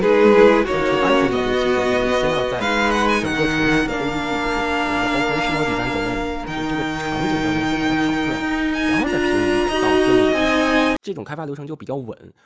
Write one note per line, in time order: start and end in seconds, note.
0.00 0.66 G#3
0.00 0.34 D#4
0.00 0.64 G#4
0.00 0.65 B4
0.34 0.67 E4
0.64 1.30 A#3
0.64 1.00 D#4
0.64 2.57 F#4
0.64 1.31 C#5
1.00 1.31 C#4
1.30 2.59 B3
1.30 2.60 B3
1.30 2.60 D#5
2.59 3.23 G#3
2.59 3.90 D#4
2.59 3.22 B4
2.59 2.91 F5
2.91 3.07 F#5
3.08 3.24 G#5
3.22 3.86 D#3
3.22 9.67 A#4
3.22 3.87 F#5
3.86 6.44 A#3
3.86 6.48 D4
3.86 6.46 F5
6.46 8.39 D#3
6.46 9.05 D#4
6.46 8.72 G5
8.39 9.01 D#4
8.73 9.05 G#5
9.01 9.66 D4
9.01 9.70 F4
9.01 10.32 A#5
9.68 10.32 D#4
9.68 10.34 F#4
9.68 10.97 D#5
10.32 10.96 C4
10.32 10.97 D#4
10.32 10.97 G#5